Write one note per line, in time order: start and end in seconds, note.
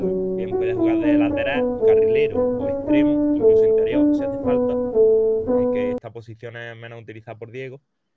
0.00 0.51 F#3
0.51 0.77 F#4
0.77 1.02 E4
1.02 1.28 D4
1.29 1.53 C#4
1.53 1.80 B3
1.80 2.32 A3
2.35 2.59 B3
2.59 2.85 C#4
2.86 3.38 D4
3.39 3.92 A3
3.92 4.17 D4
4.17 4.43 C#4
4.44 4.93 B3
4.93 5.45 A3
5.46 5.98 B3